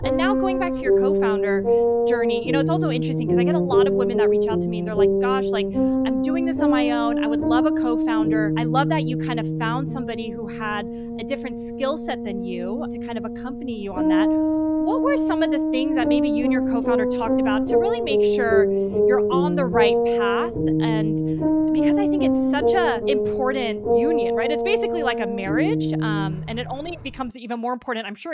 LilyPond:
\new Staff \with { instrumentName = "tuba" } { \time 4/4 \tempo 4 = 73 c'4 g4 ais4 dis4 | f8 g8 gis8 f8 g4 c'4 | d'4 dis'4 dis2 | ais1~ |
ais4 dis'2~ dis'8 d'8 | c'8 b8 c'8 ais8 gis8 g8 gis8 f8 | ais4 dis4 dis'8 d'8 c'8 ais8 | gis4 ais2 dis4 | }